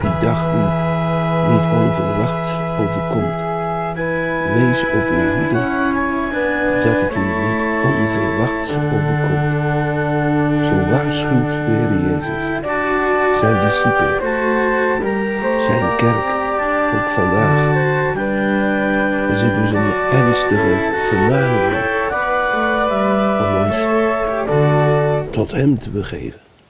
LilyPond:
<<
  \new Staff \with { instrumentName = "clarinet" } { \time 4/4 \tempo 4 = 76 e''1~ | e''4 gis''2 fis''8 gis''8~ | gis''4 a''2 fis''4~ | fis''2.~ fis''8 g''8 |
a''4 g''4 a''4 ais''4~ | ais''4 a''2 g''4~ | g''4 a''2 g''4 | fis''4 e''2 d''4 | }
  \new Staff \with { instrumentName = "flute" } { \time 4/4 b'1 | gis'4 b'2 cis''4 | b'4 cis''2 a'4~ | a'1 |
d''2 c''4 ais'8 c''8 | d''2~ d''8 c''8 b'4~ | b'4 d''4 a'4 b'8 cis''8 | d''2 cis''4 a'4 | }
  \new Staff \with { instrumentName = "cello" } { \time 4/4 gis'1~ | gis'4 e'2. | d'4 e'2 d'4~ | d'2.~ d'8 e'8 |
fis'4 g'4 fis'4 g'4~ | g'2 fis'4 d'4~ | d'4 fis'4 e'8 fis'8 g'8 a'8 | b'2 a'8. g'16 fis'4 | }
  \new Staff \with { instrumentName = "double bass" } { \time 4/4 e1~ | e2 e'8 d'8 cis'4 | b4 a2 d4~ | d1 |
d'4 b4 a4 g8 a8 | ais8 c'8 d'4 d4 g4~ | g4 fis8 b8 cis'8 dis'8 e'4 | b8 a8 g4 a4 d4 | }
>>